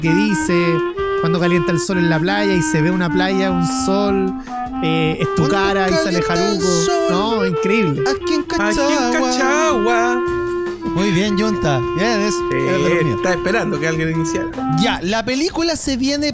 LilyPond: \new Staff \with { instrumentName = "clarinet" } { \time 4/4 \tempo 4 = 128 d'8 dis'8 f'4 g'4 f'4 | dis'8. d'16 dis'4. d'8 c'4~ | c'4. b8 c'4 g'4~ | g'4 a'4 g'4. a'16 ais'16 |
a'4 g'8 f'8 e'2 | f'2. e'4 | f'1~ | f'2 e'4 c'4 | }